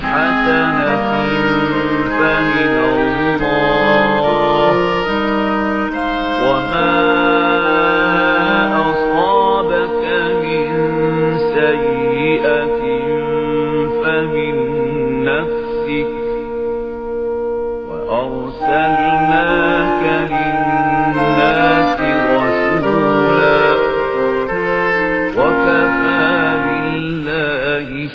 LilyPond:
<<
  \new Staff \with { instrumentName = "flute" } { \time 4/4 \tempo 4 = 71 dis''2 c''4 ais'4 | c''4 d''4 dis''4 f''4~ | f''4 g''2 f''4~ | f''1~ |
f''1~ | f''2 g''4 gis''4 | g''4 f''4 dis''4 d''4 | c''2 ais'2 | }
  \new Staff \with { instrumentName = "oboe" } { \time 4/4 gis'4 ais'4. gis'4 g'8 | gis'4 ais'2 c''4 | ais'1~ | ais'1~ |
ais'1~ | ais'1~ | ais'4 c''8 d''8 g'8 a'8 ais'4~ | ais'4 a'4 f'2 | }
  \new Staff \with { instrumentName = "clarinet" } { \time 4/4 c'4 ais8 dis'2~ dis'8~ | dis'4 f'4 dis'2 | d'4 dis'2 d'4~ | d'1~ |
d'1~ | d'2 dis'4 f'4 | dis'4. d'8 dis'8 f'8 g'4~ | g'4 f'8 dis'8 cis'2 | }
  \new Staff \with { instrumentName = "bassoon" } { \time 4/4 gis4 g4 gis4 dis4 | gis8 g8 gis8 f8 g4 gis4 | ais4 dis8 f8 g8 dis8 ais4~ | ais1~ |
ais1~ | ais2 dis'4 d'4 | dis'4 a8 b8 c'4 g8 f8 | dis8 c8 f4 ais,2 | }
>>